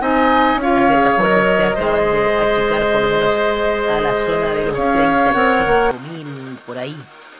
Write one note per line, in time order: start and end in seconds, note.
0.00 0.55 C4
0.00 0.60 D#4
0.00 0.60 D#5
0.00 0.60 G#5
0.55 1.14 C#4
0.55 0.91 F4
0.55 1.20 F5
0.62 1.75 C#5
0.91 1.19 G#4
1.16 1.76 F#3
1.16 1.78 A#4
1.16 4.76 D#5
1.75 4.74 G#3
1.75 5.34 G#4
1.75 4.72 C5
4.73 5.35 C#4
4.73 5.91 C#5
4.73 5.32 F5
5.32 5.65 C4
5.32 5.91 A#4
5.32 5.91 F#5
5.66 5.91 A#3